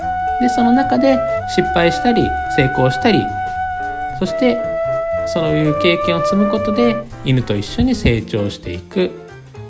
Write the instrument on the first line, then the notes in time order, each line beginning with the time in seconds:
flute
0.00 F#5
0.95 E5
1.39 F#5
4.24 E5
5.64 D5